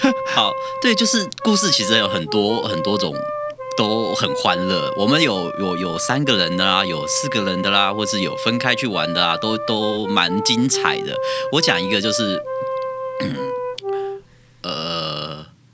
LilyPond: \new Staff \with { instrumentName = "saxophone" } { \time 4/4 \tempo 4 = 135 c''2. cis''4 | c''4 gis'8 ais'8 c''4 d''4 | c''4. b'8 c''2 | d''2 c''2~ |
c''1 | d''2 c''8 ais'8 a'4 | g'4 c''4 b'4 d''4 | c''2 b'4 g'4 | }